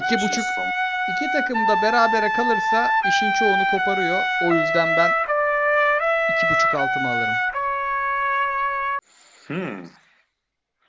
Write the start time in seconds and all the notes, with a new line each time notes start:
0.00 F#5
1.53 A5
3.03 G5
3.77 F#5
4.50 E5
5.27 D5
6.00 E5
6.77 F#5
7.53 C#5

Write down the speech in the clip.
Kasımpaşa buçuk- İstanbul. İki takım da berabere kalırsa işin çoğunu koparıyor. O yüzden ben iki buçuk altımı alırım. Hmm.